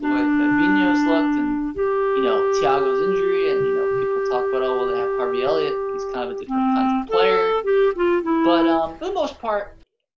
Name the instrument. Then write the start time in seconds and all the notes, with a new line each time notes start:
clarinet
0.00 D4
1.74 G4
6.45 C4
7.08 A4
7.63 G4
7.95 F4
8.22 E4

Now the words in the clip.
the way Fabinho's looked and you know Thiago's injury and you know people talk about oh well they have Harvey Elliott but he's kind of a different kinds of player. But um, for the most part,